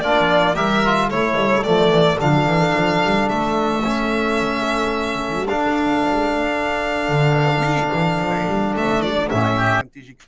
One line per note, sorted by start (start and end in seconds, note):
0.00 0.56 A#3
0.00 0.54 D4
0.00 0.55 F4
0.00 0.55 D5
0.54 1.10 G3
0.54 0.81 G4
0.54 1.08 A#4
0.54 1.09 E5
0.85 1.12 F4
1.08 1.35 A3
1.08 1.64 E4
1.08 9.53 A4
1.08 1.63 C#5
1.35 1.62 G3
1.63 1.89 F3
1.63 2.18 A3
1.63 2.17 D5
1.89 2.16 E3
2.18 2.46 D3
2.18 3.82 D4
2.18 3.28 F5
2.46 2.73 E3
2.75 3.03 F3
3.03 3.29 G3
3.28 5.47 A3
3.28 5.46 E5
3.83 5.46 C#4
5.47 7.08 D4
5.47 9.30 D4
5.47 8.75 F5
7.08 7.90 D3
7.92 8.19 E3
8.19 8.46 F3
8.46 8.73 G3
8.75 9.30 A3
8.75 9.01 E5
9.01 9.29 D5
9.29 9.81 A2
9.29 9.81 C#4
9.29 9.81 E5
9.57 9.81 G4